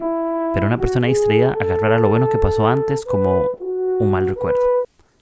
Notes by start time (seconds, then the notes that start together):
0.00 E4
0.77 F#4
1.03 G#4
1.53 A4
3.06 B4
3.60 F#4
4.36 B4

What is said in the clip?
Pero una persona distraída agarrará lo bueno que pasó antes como un mal recuerdo.